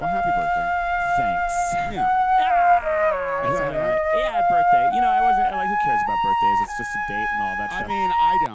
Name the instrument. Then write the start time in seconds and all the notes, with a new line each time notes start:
flute
0.00 F5
1.93 F#5
2.49 F5
2.82 D#5
3.11 C#5
3.71 D#5
4.32 F5
4.90 F#5
5.51 G#5
6.06 A#5
6.67 G#5
7.88 A#5